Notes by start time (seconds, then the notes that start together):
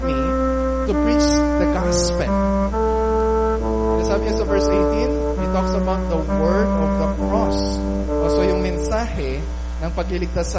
0.00 C4
0.90 D4
1.78 F3
2.25 G3
2.71 A3
3.59 A2
4.45 D3
5.35 F#3
6.27 G3
7.16 G2
8.06 D3